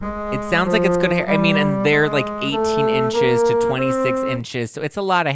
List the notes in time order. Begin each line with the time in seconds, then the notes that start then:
0.01 G#3
0.63 F3
1.26 G3
1.90 G#3
2.51 A3
3.12 A#3
3.76 C4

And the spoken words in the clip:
It sounds like it's good hair. I mean, and they're like 18 inches to 26 inches, so it's a lot of